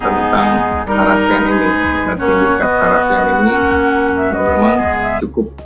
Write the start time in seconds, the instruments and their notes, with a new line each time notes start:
0.00 bassoon G#2, clarinet B3, oboe D#4, flute G#4
0.41 bassoon G#3
0.85 bassoon G3, clarinet D#4, flute A#4, oboe A#4
1.29 bassoon G#3, flute B4
1.49 oboe G#4
2.16 bassoon A#3, clarinet C#4, oboe F#4, flute C#5
2.60 bassoon B3, clarinet B3, flute D#5
3.06 flute F#5
3.15 flute D#5
3.28 flute F#5
3.44 bassoon A#3, clarinet C#4
4.15 flute E5
4.32 bassoon B3, clarinet B3, flute D#5
4.76 bassoon G#3, oboe G#4
5.01 flute E5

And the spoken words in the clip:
tentang Sarasen ini, sindikat Sarasen ini memang cukup